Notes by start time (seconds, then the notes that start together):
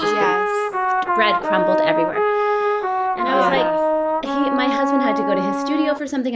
0.01 G#4
0.72 F#4
1.06 F4
1.42 D#4
2.13 G#4
2.82 F#4
3.17 F4
3.55 D#4
4.24 C#4